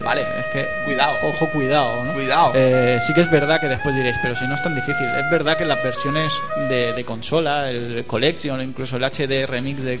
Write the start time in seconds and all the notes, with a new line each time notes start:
0.00 D#5
2.71 F5
3.23 F#5
3.78 G#5
4.33 F#5
4.87 F5
5.44 D#5
5.95 C#5
6.48 D#5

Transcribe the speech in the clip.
Vale. Es que. Cuidado. Ojo, cuidado, ¿no? Cuidado. Eh, sí que es verdad que después diréis, pero si no es tan difícil. Es verdad que las versiones de, de consola, el Collection, incluso el HD Remix de,